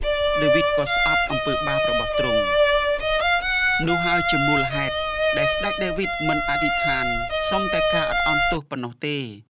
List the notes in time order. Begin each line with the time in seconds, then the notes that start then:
0.03 D5
0.86 F5
1.29 D#5
2.13 D5
3.00 D#5
3.21 F5
3.41 F#5
3.87 F5
4.70 D#5
6.03 F5
7.29 D#5
8.11 F5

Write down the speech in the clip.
ដាវីតក៏ស្អប់អំពើបាបរបស់ទ្រង់នោះហើយជាមូលហេតុដែលស្ដេចដាវីតមិនអធិដ្ឋានសុំតែការអត់អន់ទោសប៉ុណ្ណោះទេ